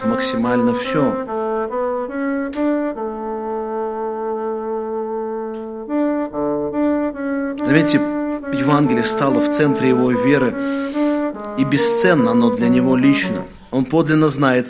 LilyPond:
\new Staff \with { instrumentName = "bassoon" } { \time 4/4 \tempo 4 = 143 c'4 b4 c'4 a4 | b4 cis'4 d'4 a4~ | a1~ | a2 d'4 d4 |
d'4 cis'4 d'2 | cis'4 a4 d'4 a4 | b4 cis'4 d'4 gis4 | ais4 b4 fis4 gis8 fis8 | }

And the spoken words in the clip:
максимально все. Заметьте, Евангелие стало в центре его веры, и бесценно оно для него лично. Он подлинно знает